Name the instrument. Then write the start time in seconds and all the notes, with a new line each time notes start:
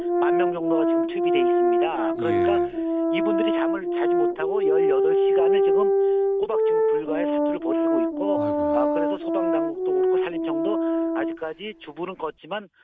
horn
0.00 F4
0.55 E4
1.09 F4
1.93 E4
2.15 F4
2.72 E4
3.81 F4
4.37 G4
6.49 A4
7.05 D4
7.59 E4
8.11 D4
9.19 E4
9.73 F#4
10.30 E4